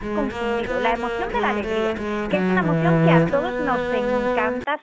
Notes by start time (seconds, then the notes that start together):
0.02 G#3
0.31 A#3
0.66 B3
0.96 A#3
1.32 G#3
1.63 A3
1.97 G#3
2.31 F#3
2.62 E3
3.29 B3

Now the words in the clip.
confundido la emoción de la alegría, que es una emoción que a todos nos encanta